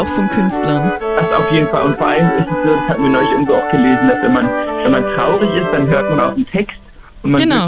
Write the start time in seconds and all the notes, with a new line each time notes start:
0.00 D4 B4 G#5
0.07 B3
0.25 C#4 E4
0.48 D4 F#4 A4 F#5
0.74 G#4 B4
0.97 A3 A4 C#5 E5
1.72 G4 B4
1.95 D4 F#4 A4 F#5
2.19 C#4 E4
2.43 B3 D4 B4 G#5
2.91 A3 E4 C#5 A5
3.44 D4 A4 F#5
4.19 C4
4.40 B3 G4 D5
4.66 A3 A4
4.89 G3 G4 B4
5.13 F3
5.36 E3 C5 E5
5.62 D3
5.85 G3 B4 D5
6.10 E4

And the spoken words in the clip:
auch von Künstlern. Das auf jeden Fall. Und vor allem ist es so, das hatten wir neulich irgendwo auch gelesen, dass wenn man, wenn man traurig ist, dann hört man auf den Text und wenn man Genau.